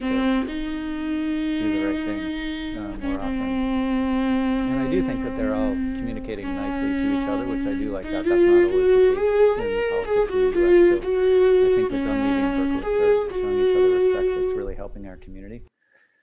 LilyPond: \new Staff \with { instrumentName = "viola" } { \time 4/4 \tempo 4 = 131 c'4 dis'2.~ | dis'2~ dis'8 cis'8 c'4~ | c'1~ | c'2 cis'2~ |
cis'4. dis'8 f'4 fis'4 | gis'4 ais'4 gis'8 fis'8 f'4 | fis'2 cis'2 | gis'4 fis'2. | }